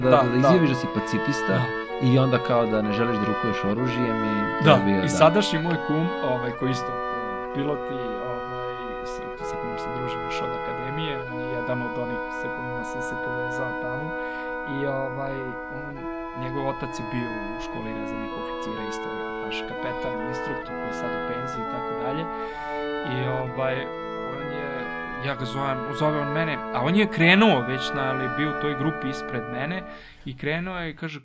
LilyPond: <<
  \new Staff \with { instrumentName = "oboe" } { \time 4/4 \tempo 4 = 64 cis''2. d''4 | e''4 fis''2 d''4 | dis''2 e''2 | fis''1~ |
fis''4 gis''2. | fis''2 e''2 | fis''4 e''4. d''8 cis''4~ | cis''4 d''2. | }
  \new Staff \with { instrumentName = "oboe" } { \time 4/4 gis'4 a'4 cis''4 b'4 | a'4. b'8 cis''4 b'4~ | b'1~ | b'1~ |
b'2. cis''4~ | cis''4 b'8 a'8 gis'4 a'4~ | a'2 gis'4 e'4~ | e'4 fis'2. | }
  \new Staff \with { instrumentName = "saxophone" } { \time 4/4 e'2 fis'2 | e'4 d'4 cis'4 fis'4~ | fis'2 gis'2 | dis'1~ |
dis'4 e'2.~ | e'4 dis'4 b4 cis'4 | d'8 cis'8 b8 a8 b4 a4~ | a1 | }
  \new Staff \with { instrumentName = "bassoon" } { \time 4/4 cis'8 b8 a4 ais4 b4 | cis'4 d'4 ais4 b4~ | b2 e2 | b1~ |
b4 e'4 dis'4 cis'8 b8 | a4 b4 e4 a4 | d4 e2 a,4 | a4 d2. | }
>>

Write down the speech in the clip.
da, da, da da. izjaviš da si pacifista Da. i onda kao da ne želiš da rukuješ oružjem i to Da, bio, i da. sadašnji moj kum, ovaj, koji isto uh, pilot i ovaj, sa, sa kojim se družim još od akademije, on je jedan od onih sa kojima sam se povezao tamo i ovaj, on, njegov otac je bio u školi rezervnih oficira, isto je naš kapetan i instruktor koji je sad u penziji i tako dalje. I ovaj, on je, ja ga zovem, zove on mene, a on je krenuo već na, ali je bio u toj grupi ispred mene i krenuo je i kaže,